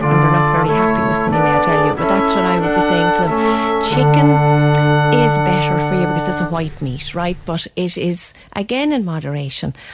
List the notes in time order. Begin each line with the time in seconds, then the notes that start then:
0.00 D3 F4 A4 D5
0.67 A3 E4 C#5
1.30 B3 D4 D5
1.65 G#4
1.96 C#4 E4 A4 E5
2.58 D4 F#5
3.26 A3 C#4 E5
3.90 D3 D4 F#5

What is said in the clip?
And they're not very happy with me, may I tell you, but that's what I would be saying to them. Chicken is better for you because it's a white meat, right? But it is, again, in moderation.